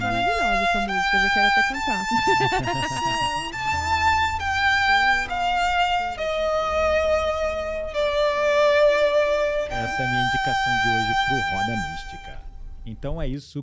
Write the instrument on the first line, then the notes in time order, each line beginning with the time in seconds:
violin
0.00 F5
0.87 G5
1.73 A5
2.63 A#5
3.52 A5
4.39 G5
5.29 F5
6.17 D#5
7.93 D5
9.69 G5